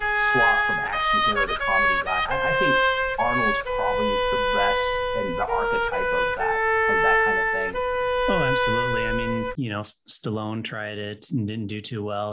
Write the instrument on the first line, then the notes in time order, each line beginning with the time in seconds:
oboe
0.00 G#4
0.92 D#5
1.35 C#5
1.47 D#5
1.59 C#5
2.05 D#5
2.29 C5
3.18 C#5
3.65 B4
5.47 A#4
5.91 B4
6.39 A4
7.73 B4